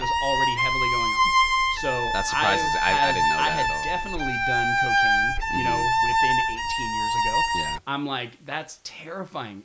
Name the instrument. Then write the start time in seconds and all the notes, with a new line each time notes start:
violin
0.00 A#5
0.57 C6
1.76 A5
4.18 G5
5.41 A5
6.57 A#5